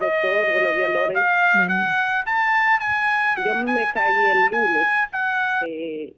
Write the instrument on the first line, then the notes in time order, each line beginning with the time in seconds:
trumpet
0.00 D#5
1.14 F5
1.68 F#5
2.26 A5
2.80 G#5
3.36 F#5
3.66 G#5
3.95 A5
4.52 G#5
5.12 F#5